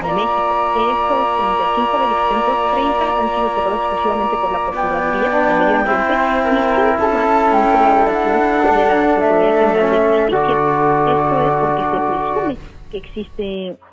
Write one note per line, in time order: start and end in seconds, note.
0.00 4.72 A#3
0.00 5.30 F4
0.00 4.73 A#5
0.07 5.87 D5
4.74 5.85 B3
4.74 6.98 G5
5.31 5.86 D4
5.86 6.97 C4
5.86 8.64 E4
5.86 6.43 C5
6.43 6.98 A#4
6.98 8.07 C#4
6.98 12.54 A4
6.98 7.52 A5
7.52 8.08 G5
8.07 9.18 D4
8.07 9.19 F#5
8.66 9.77 D4
9.19 10.31 A3
9.19 10.30 E5
9.77 10.31 C#4
10.31 12.54 D3
10.31 12.54 F#4
10.31 12.54 D5